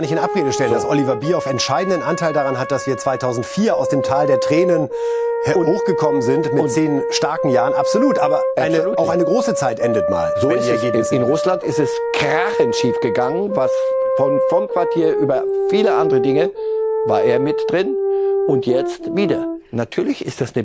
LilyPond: \new Staff \with { instrumentName = "horn" } { \time 4/4 \tempo 4 = 98 gis'2 cis''2~ | cis''2 c''2 | ais'1 | c''2 cis''2 |
d''2. ais'4~ | ais'2 c''2 | ais'8 gis'8 g'2 a'4~ | a'4 g'4. f'8 e'4 | }